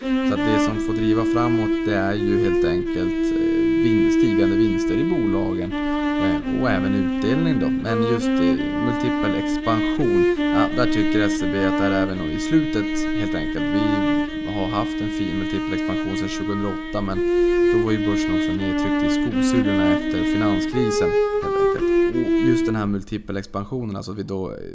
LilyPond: \new Staff \with { instrumentName = "viola" } { \time 4/4 \tempo 4 = 84 c'8 d'8 e'2 f'4 | e'1 | d'4 c'2 ais8 c'8 | d'4. dis'8 f'8 d'8 dis'4 |
d'4 dis'2 d'4 | dis'1 | f'4 dis'4 d'4 c'8 d'8 | dis'4 gis'4 g'8 f'8 e'4 | }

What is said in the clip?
Så att det som får driva framåt det är ju helt enkelt eh, stigande vinster i bolagen eh, och även utdelning då. Men just eh, multipel expansion, ja, där tycker SEB att det är även i slutet helt enkelt. Vi har haft en fin multipel expansion sedan 2008 men då var ju börsen också nedtryckt i skosulorna efter finanskrisen. Helt enkelt. Och just den här multipelexpansionen, alltså att vi då eh,